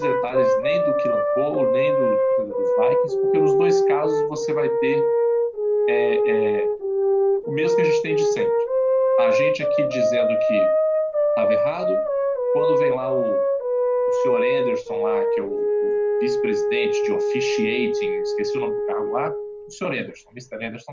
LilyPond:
\new Staff \with { instrumentName = "horn" } { \time 4/4 \tempo 4 = 97 b'8 c''8 d''4. c''4. | b'4 g'4. a'8 ais'4~ | ais'4 gis'2 g'4 | ais'4 gis'8 ais'8 c''4. d''8 |
dis''2 d''4 dis''8 cis''8 | b'4 cis''4 b'2 | ais'4 gis'2.~ | gis'1 | }